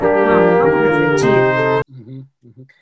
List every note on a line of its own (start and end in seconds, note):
0.00 0.29 G3
0.00 1.21 A#3
0.00 0.60 D4
0.00 0.64 G4
0.29 0.60 F3
0.60 0.90 D#3
0.60 0.87 G4
0.60 1.22 A#4
0.87 1.21 D3
0.87 1.02 F4
1.09 1.55 G4
1.21 1.82 C3
1.21 1.82 D#4
1.21 1.82 C5
1.55 1.82 A4